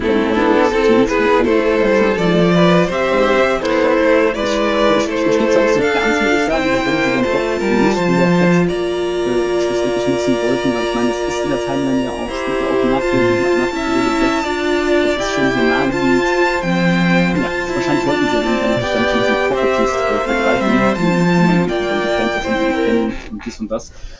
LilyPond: <<
  \new Staff \with { instrumentName = "violin" } { \time 4/4 \tempo 4 = 83 a'4. b'8 c''4 d''4 | e''4 c''4 d''4 c''4 | f''4 g''4 a''2 | ais''1~ |
ais''2 a''2~ | a''4 g''4 a''4 g''4 | a''2 g''4 e''4 | f''8 e''8 a''4 g''2 | }
  \new Staff \with { instrumentName = "violin" } { \time 4/4 e'4 a'8 gis'8 a'4. b'8 | c''4 e'4 b'4 a'4~ | a'4 c''4. ais'8 c''4 | d''1~ |
d''4 c''2 e''4 | d''4. c''2~ c''8~ | c''4 d''2 c''4~ | c''2 d''4 c''8 ais'8 | }
  \new Staff \with { instrumentName = "viola" } { \time 4/4 c'8 d'8 e'2 f'4 | g'4 a'4 e'2 | d'4 e'4 f'2~ | f'1~ |
f'4 g'4 f'4 e'4 | f'4 g'4 f'4 c'4 | f'2 g'2 | c'4 f'2 e'4 | }
  \new Staff \with { instrumentName = "cello" } { \time 4/4 a8 b8 c'8 b8 a8 g8 f4 | c'4 b8 a8 gis4 a4 | d'4 c'8 ais8 a8 g8 f4 | ais1~ |
ais4 e'4 f'4 cis'4 | d'4 e'4 f'4 f4 | f'8 e'8 d'8 c'8 b4 c'8 ais8 | a8 g8 f4 ais4 c'4 | }
>>